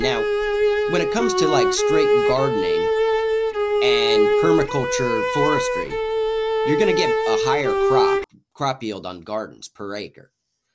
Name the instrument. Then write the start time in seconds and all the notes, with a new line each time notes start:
violin
0.00 G#4
1.19 F#4
1.76 G#4
2.36 A4
3.53 G#4
4.67 B4
5.89 A4
7.63 G4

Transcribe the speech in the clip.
Now, when it comes to like straight gardening and permaculture forestry, you're going to get a higher crop crop yield on gardens per acre.